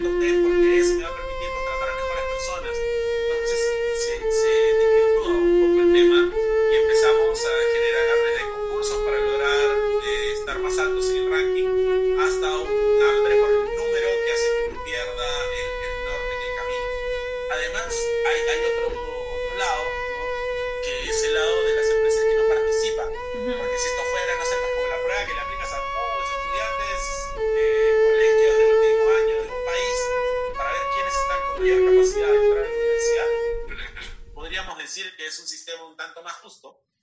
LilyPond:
\new Staff \with { instrumentName = "viola" } { \time 4/4 \tempo 4 = 57 f'4 c''4. ais'4. | a'4 f'4 a'4 ais'4 | gis'2 fis'2 | gis'4 ais'4 b'2~ |
b'4 ais'4 b'2 | a'2 b'2 | cis''2 a'2 | b'4 cis''4 fis'8 gis'8 ais'4 | }